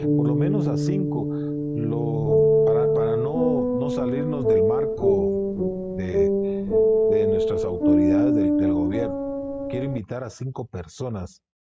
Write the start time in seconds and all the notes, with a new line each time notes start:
0.00 D3
2.26 A3
3.33 B3
4.42 A3
5.01 G3
5.58 F#3
6.12 G3
6.70 A3
7.80 D4
8.91 C#4